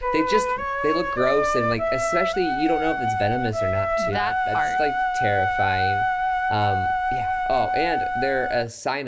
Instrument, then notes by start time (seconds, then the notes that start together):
flute
0.01 B4
0.57 C#5
1.16 D5
1.78 E5
2.33 F#5
3.52 E5
4.10 F#5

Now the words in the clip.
they just they look gross, and like especially you don't know if it's venomous or not. Too. That that's part. like terrifying. Um, yeah. Oh, and they're a sign